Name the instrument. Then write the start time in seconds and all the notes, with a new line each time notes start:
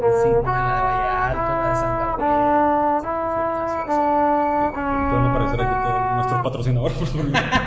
trombone
0.00 A#3
0.46 F#4
1.32 E4
2.19 D4
3.02 E4
3.86 D4
4.74 C#4
5.58 F#4